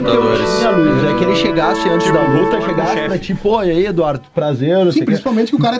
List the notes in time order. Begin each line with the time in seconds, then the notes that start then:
0.00 B3 F#4 B4 D5
0.39 A3
0.80 G3 E4
1.19 E3
1.59 A3 A4 C#5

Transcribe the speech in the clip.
os que eu tinha, Luiz, é que ele chegasse antes Tipo, da luta, com o chegasse pra ti, pô, e aí, Eduardo, prazer, não Sim, o principalmente que o cara